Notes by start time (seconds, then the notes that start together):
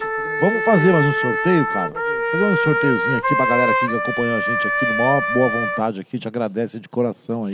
0.00 A4
1.95 A#4
3.22 C5
3.87 D5